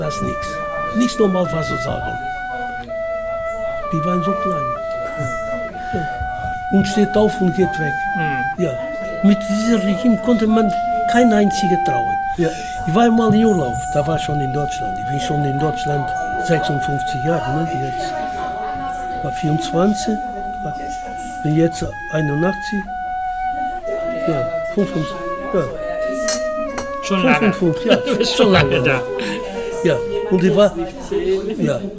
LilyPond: \new Staff \with { instrumentName = "flute" } { \time 4/4 \tempo 4 = 63 d''4. e''8 fis''4 e''4 | d''4 e''4 fis''2 | g''4 e''2 f''4 | g''4 fis''2.~ |
fis''1~ | fis''2. gis''4 | fis''4 e''4 cis''4 dis''4 | cis''4 b'2 ais'4 | }